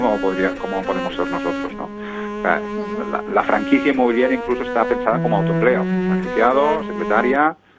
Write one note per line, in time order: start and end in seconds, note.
0.00 0.56 C#4
0.56 0.84 A#3
0.84 1.12 C4
1.13 1.70 C#4
1.70 3.39 G#3
3.41 3.94 C#4
3.94 4.51 A#3
4.52 5.08 B3
5.11 5.67 E3
5.67 6.23 F#3
6.23 6.51 B3
6.51 6.79 A3
6.79 7.35 G#3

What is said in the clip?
Como podría, como podemos ser nosotros, ¿no? la, la, franquicia inmobiliaria incluso está pensada como autoempleo, franquiciado, secretaria,